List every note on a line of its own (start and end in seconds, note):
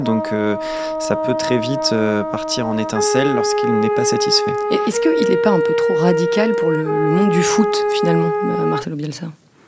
0.00 2.94 D#4
2.94 4.91 G#4
4.92 6.85 A#4
6.85 8.82 G#4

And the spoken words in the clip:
Donc ça peut très vite partir en étincelle lorsqu'il n'est pas satisfait. Est-ce qu'il n'est pas un peu trop radical pour le, le monde du foot, finalement, euh, Marcelo Bielsa?